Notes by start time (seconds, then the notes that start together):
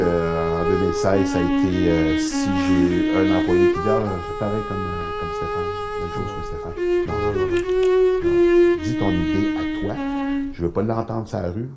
0.00 G#4
1.13 C#4
1.72 D#4
2.31 C#4
2.90 D#4
3.48 F4
3.73 G4
4.05 G#4
6.77 F4
7.08 G#4
7.35 F#4
7.49 F4
7.63 F#4
8.22 F4
8.77 D#4
9.94 C#4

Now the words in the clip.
euh, en 2016, ça a été euh, si j'ai un employé qui dit ah, c'est pareil comme, comme Stéphane, même chose que Stéphane. Non, non, non, non. non. Dis ton idée à toi. Je ne veux pas l'entendre sur la rue,